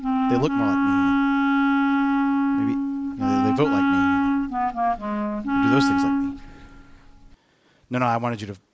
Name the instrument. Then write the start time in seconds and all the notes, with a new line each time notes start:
clarinet
0.00 C4
0.44 C#4
3.17 C4
3.60 C#4
4.49 B3
4.73 A#3
4.97 G#3
5.44 C#4